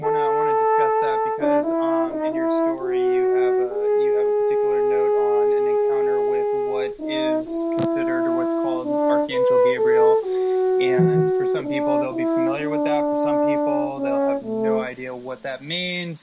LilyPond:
\new Staff \with { instrumentName = "horn" } { \time 4/4 \tempo 4 = 129 a'2. d'8 e'8~ | e'8 dis'8 e'4 fis'2 | gis'1~ | gis'2. dis'4 |
e'2. d'4 | b'4 a'4 fis'2~ | fis'4 d'4 e'4 d'4~ | d'2 cis'4 a4 | }